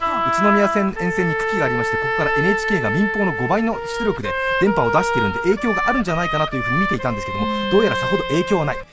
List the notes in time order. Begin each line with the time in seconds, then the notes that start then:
0.00 E4
0.95 A4
3.71 A#4
4.23 C5
4.65 A#4
5.56 D5
6.06 D#5
6.51 D5
6.98 C5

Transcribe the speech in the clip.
はあ。宇都宮線沿線に茎がありましてここから NHK が民放の5倍の出力で電波を出しているんで影響があるんじゃないかなというふうに見ていたんですけどもどうやらさほど影響はない。